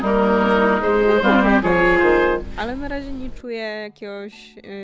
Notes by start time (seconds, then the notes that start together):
0.00 G3 A#3 D#4 A#4
0.81 G#3 C5
1.21 G3 C4 F4
1.42 G4
1.62 F3 F4 G#4 C#5
1.98 D#3 C5